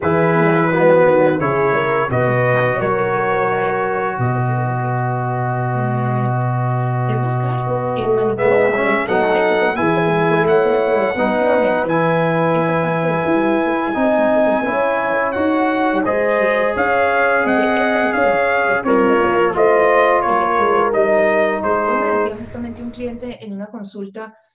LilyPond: <<
  \new Staff \with { instrumentName = "trumpet" } { \time 4/4 \tempo 4 = 86 b'2 cis''4 dis''4 | cis''2 dis''2~ | dis''1 | e''4 fis''4 gis''4 fis''4~ |
fis''4 gis''2.~ | gis''2 fis''4 dis''4 | f''4 fis''4 f''4 cis''4 | dis''4 cis''4 dis''4 c''4 | }
  \new Staff \with { instrumentName = "horn" } { \time 4/4 gis'4 fis'4 gis'8 ais'8 b'4 | ais'2 b'2~ | b'1~ | b'4 a'4 gis'4 cis''4 |
b'1 | dis''4 cis''2 c''4 | cis''4 dis''4 cis''4 f'4 | c''4 ais'2 gis'4 | }
  \new Staff \with { instrumentName = "trombone" } { \time 4/4 e'4 b4 e'4 fis'4~ | fis'1~ | fis'1 | b8 cis'8 dis'4 e'2 |
dis'4 e'2. | dis'4 e'4 fis'4 gis'4~ | gis'2. ais'4 | f'2 dis'2 | }
  \new Staff \with { instrumentName = "tuba" } { \time 4/4 e4. dis8 cis4 b,4 | fis2 b,2~ | b,2. b8 a8 | gis4 fis4 e4 a4 |
b4 e2 e'4 | c'4 cis'4 dis'4 gis4 | cis'4 c'4 cis'4 c'8 ais8 | a4 ais8 gis8 g4 gis4 | }
>>